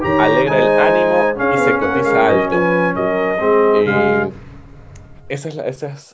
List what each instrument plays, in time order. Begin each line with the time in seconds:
0.00 tuba D#3, trombone G4, horn C#5, trumpet A#5
0.45 tuba G#3, trombone D#4, horn C5, trumpet G#5
1.35 trombone C#4, tuba C#4, horn G#4, trumpet F5
1.57 tuba B3
1.80 tuba A#3, horn A#4, trumpet F#5
2.04 tuba G#3, trumpet F5
2.27 tuba F#3, trumpet D#5
2.50 tuba F3, horn B4, trumpet G#5
2.95 tuba F#3, horn A#4, trumpet D#5
3.39 tuba G#3, trombone C4, horn G#4
3.85 tuba C#3, trombone G#3, trumpet F5